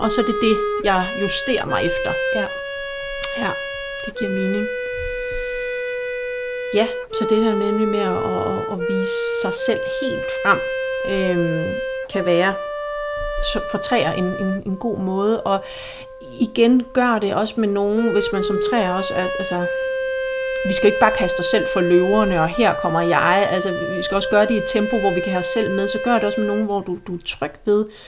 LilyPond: \new Staff \with { instrumentName = "clarinet" } { \time 4/4 \tempo 4 = 72 gis'4 cis''4 c''4 cis''4~ | cis''4 b'2.~ | b'8 a'2 ais'4 c''8~ | c''2~ c''8 d''4.~ |
d''4. c''2~ c''8~ | c''4. ais'8 gis'8 cis''4 c''8~ | c''2. d''4~ | d''4 c''2. | }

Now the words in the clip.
og så er det det, jeg justerer mig efter. Ja. Ja, det giver mening. Ja, så det her nemlig med at, at, at vise sig selv helt frem, øhm, kan være for træer en, en, en god måde. Og igen gør det også med nogen, hvis man som træer også, altså, vi skal ikke bare kaste os selv for løverne, og her kommer jeg. Altså, vi skal også gøre det i et tempo, hvor vi kan have os selv med. Så gør det også med nogen, hvor du, du er tryg ved.